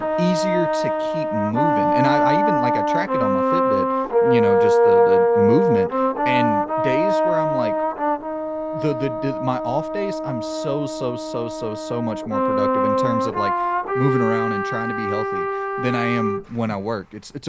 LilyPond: \new Staff \with { instrumentName = "trombone" } { \time 4/4 \tempo 4 = 117 dis'2. d'4~ | d'2 c'2 | ais2.~ ais8 c'8 | d'4 dis'2~ dis'8 d'8 |
dis'1~ | dis'1 | c'2 f'4 g'4~ | g'1 | }